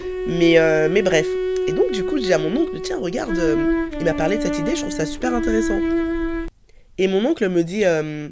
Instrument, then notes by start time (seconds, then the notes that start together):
viola
0.00 F#4
3.27 E4
3.90 D4
5.22 E4